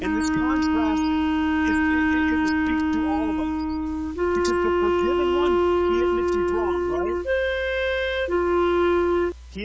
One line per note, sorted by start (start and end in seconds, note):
0.00 4.14 D#4
4.15 7.25 F4
7.25 8.28 C5
8.28 9.32 F4